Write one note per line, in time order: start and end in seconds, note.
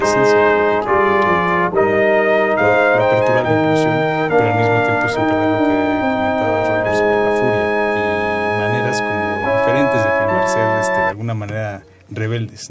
0.00 0.85 G#3
0.00 0.85 D#4
0.00 1.72 G#4
0.00 0.85 C5
0.86 1.26 G3
0.86 1.71 F4
0.86 1.71 D5
1.26 1.69 F3
1.71 2.57 G3
1.71 4.29 D#4
1.71 2.58 A#4
1.71 2.56 D#5
2.56 3.44 G#3
2.56 3.45 C5
2.56 2.99 F5
2.99 3.21 G5
3.21 3.42 G#5
3.44 4.29 D#3
3.44 6.01 A#4
3.44 4.29 G5
4.29 5.14 A#3
4.29 5.11 D4
4.29 5.15 F5
5.11 9.40 D#4
5.11 6.84 G5
5.17 5.57 D#4
5.57 6.00 D4
6.01 6.43 C4
6.01 9.42 C5
6.43 6.86 A#3
6.84 9.43 G#3
6.84 10.27 G#5
9.42 10.29 C#4
9.42 11.13 E4
9.42 11.13 C#5
10.27 11.13 F#3
10.27 11.13 A5